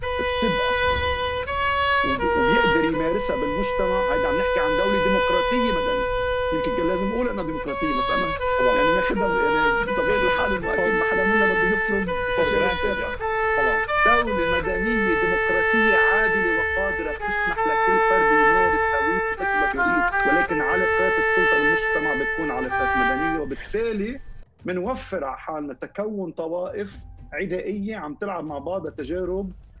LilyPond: \new Staff \with { instrumentName = "oboe" } { \time 4/4 \tempo 4 = 82 b'2 cis''4 ais'4 | b'1~ | b'2~ b'8 cis''4 b'8~ | b'8 ais'4 b'4 a'4.~ |
a'8 b'4. a'4 d''8 b'8 | a'2.~ a'8 gis'8 | a'2~ a'8 g'8 f'8 g'8 | a'2. g'4 | }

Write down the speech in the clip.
بتبقى. وبيقدر يمارسها بالمجتمع. هيدا عم نحكي عن دولة ديمقراطية مدنية. يمكن كان لازم أقول إنها ديمقراطية بس أنا طبعا. يعني ماخذها يعني بطبيعة الحال إنه أكيد ما حدا منا بده يفرض يعني. طبعا. دولة مدنية ديمقراطية عادلة وقادرة بتسمح لكل فرد يمارس هويته مثل ما بيريد. ولكن علاقات السلطة بالمجتمع بتكون علاقات مدنية وبالتالي بنوفر على حالنا تكون طوائف عدائية عم تلعب مع بعضها تجارب